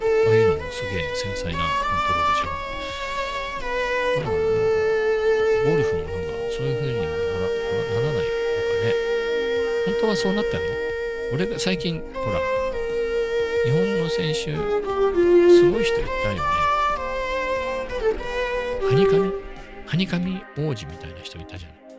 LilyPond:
\new Staff \with { instrumentName = "viola" } { \time 4/4 \tempo 4 = 99 a'4 b'4. cis''8 d''4 | cis''2 b'4 a'4~ | a'2 ais'2~ | ais'1~ |
ais'1 | c''4 ais'2. | gis'8 g'8 f'4 ais'8 c''8 d''4 | c''4. b'16 a'16 b'4 g'4 | }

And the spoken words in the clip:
ああいうのもすげえ繊細なコントロールじゃん。だからなんか、ゴルフもなんかそういう風にはならならないのかね。本当はそうなってんの？俺が最近、ほら、日本の選手、すごい人いたよね。はにかみはにかみ王子みたいな人いたじゃない。